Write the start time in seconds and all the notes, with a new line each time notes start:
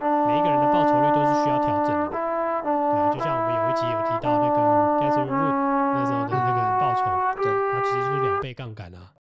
0.00 D4
2.12 E4
2.63 D4
3.19 E4
4.22 D4
5.27 C#4
6.31 F#4
7.36 G4